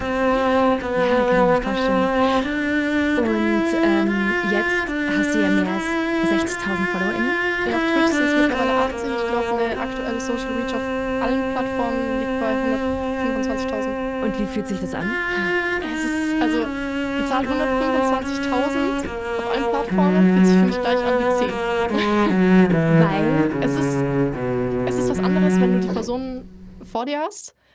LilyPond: \new Staff \with { instrumentName = "cello" } { \time 4/4 \tempo 4 = 74 c'4 b4 c'4 d'4 | e'4 f'4 d'4 e'4 | f'4. e'8 d'8 c'8 ais4 | c'1~ |
c'2~ c'8 f'4 dis'8~ | dis'8 cis'4 c'4 cis'4 ais8~ | ais8 fis4 b4 ais8 gis8 fis8 | e8 dis8 cis4 b,4 fis4 | }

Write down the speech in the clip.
ja, kann ich mir vorstellen. Und ähm, jetzt hast du ja mehr als 60.000 FollowerInnen. Ja, auf Twitch sind es mittlerweile 80. Ich glaube, eine aktuelle Social Reach auf allen Plattformen liegt bei 125.000. Und wie fühlt sich das an? Es ist, also die Zahl 125.000 auf allen Plattformen fühlt sich für mich gleich an wie 10. Weil? Es ist, es ist was anderes, wenn du die Person vor dir hast